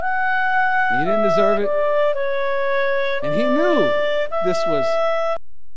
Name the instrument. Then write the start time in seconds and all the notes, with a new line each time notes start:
clarinet
0.00 F#5
1.05 E5
1.62 D5
2.14 C#5
3.20 D5
4.30 E5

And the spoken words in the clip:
He didn't deserve it. And he knew this was